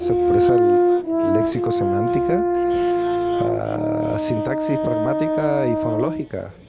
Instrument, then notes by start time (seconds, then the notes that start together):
horn
0.00 F4
1.03 E4
1.53 F4
3.65 D#4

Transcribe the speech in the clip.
por esa léxico semántica, ah, sintaxis pragmática y fonológica,